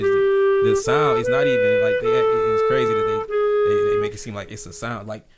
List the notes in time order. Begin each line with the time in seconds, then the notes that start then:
0.00 G4
0.83 A4
1.23 B4
2.02 A4
3.28 G#4